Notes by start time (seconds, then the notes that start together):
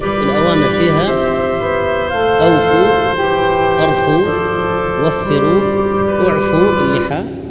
0.00 G3 G4 B4 D5
1.05 C4 C5 E5
1.59 B3
2.09 A3 F5
2.15 A4
3.16 E3 G4 G5
4.20 F3 A4 D5
5.23 G3 G4
6.06 B4
6.56 F4